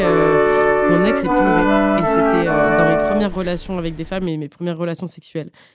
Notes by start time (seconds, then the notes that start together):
0.00 D3 F#4 A4 D5
0.80 D4
1.05 C#4
1.23 B3 D4 B4 F#5
1.43 A3
1.63 G3 E5
2.02 A3 C#4 A4
2.24 G4
2.44 D3 A3 F#4 D5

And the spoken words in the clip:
euh, mon ex est pleuré. Et c'était euh, dans mes premières relations avec des femmes et mes premières relations sexuelles.